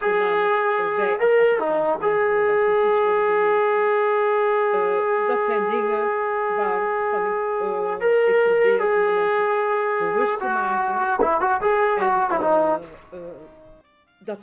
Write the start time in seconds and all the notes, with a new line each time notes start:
0.01 G#4
1.19 A#4
1.59 D#4
2.01 G#4
8.00 A#4
8.79 G#4
10.39 F#4
11.21 E4
11.40 F#4
11.61 G#4
12.00 F#4
12.30 E4
12.41 D#4